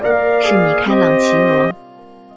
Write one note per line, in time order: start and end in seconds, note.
0.00 0.85 A#3
0.00 0.44 A#4
0.00 0.86 D5
0.00 0.89 F5
0.44 0.87 G#4
0.85 1.71 C4
0.85 1.71 G4
0.85 1.71 C5
0.85 1.71 D#5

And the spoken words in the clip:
是米开朗琪罗。